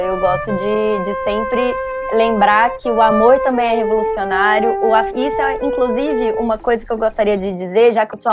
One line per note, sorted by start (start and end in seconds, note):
0.00 0.47 D5
0.47 2.79 C5
2.84 3.27 D5
3.27 3.51 C5
3.52 3.72 A#4
3.72 4.18 A4
4.21 5.13 G4
5.13 5.59 A4
5.59 6.04 B4
6.04 6.51 A4